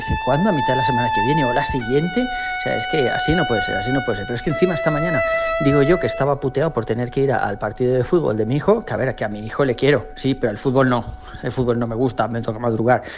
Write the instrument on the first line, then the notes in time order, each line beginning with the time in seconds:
violin
0.00 A5
1.80 F#5
4.49 E5
6.28 F#5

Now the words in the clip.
sé cuándo, a mitad de la semana que viene o la siguiente. O sea, es que así no puede ser, así no puede ser. Pero es que encima esta mañana digo yo que estaba puteado por tener que ir al partido de fútbol de mi hijo, que a ver, que a mi hijo le quiero, sí, pero el fútbol no. El fútbol no me gusta, me toca madrugar.